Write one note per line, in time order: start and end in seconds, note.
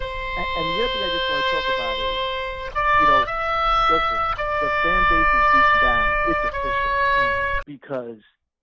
0.00 2.70 C5
2.74 3.26 D5
3.26 4.35 E5
4.37 6.52 D5
6.52 7.61 C#5